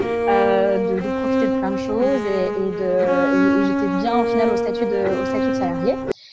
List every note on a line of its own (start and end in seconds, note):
0.00 0.99 A#3
0.99 2.00 C4
2.00 3.02 G#3
3.06 4.05 C#4
4.05 5.07 A#3
5.07 6.09 C4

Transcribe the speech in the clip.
euh, de, de, profiter de plein de choses et, et de et, j'étais bien au final au statut de au statut de salarié.